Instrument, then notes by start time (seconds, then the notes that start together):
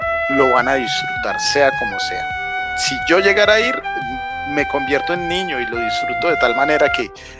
trumpet
0.00 E5
0.62 F#5
1.28 G#5
1.91 F#5
3.17 E5
3.83 G5
5.74 F5